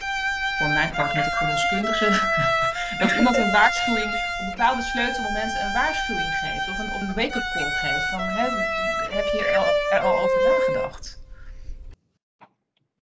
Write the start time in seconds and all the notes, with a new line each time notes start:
0.00 G5
0.93 F5
1.83 E5
2.74 F5
4.57 G5
7.29 F#5
8.18 E5
9.10 D5
10.00 C5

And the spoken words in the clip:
voor mijn part met een verloskundige. dat iemand een waarschuwing, op bepaalde sleutelmomenten een waarschuwing geeft. Of een, of een wake-up call geeft. Van, hè, heb je er al over nagedacht?